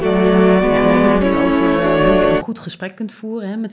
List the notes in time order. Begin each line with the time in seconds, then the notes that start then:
0.00 F#3 A3 F#4 D5
0.61 G#3 B3
1.19 A3 C#4 E4 C#5
1.82 D4 F#4